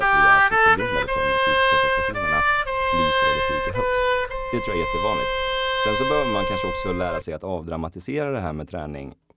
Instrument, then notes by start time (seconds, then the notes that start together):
oboe
0.00 G4
0.50 A4
0.78 B4
1.07 C5
2.14 D5
2.65 C5
3.74 B4
4.29 C5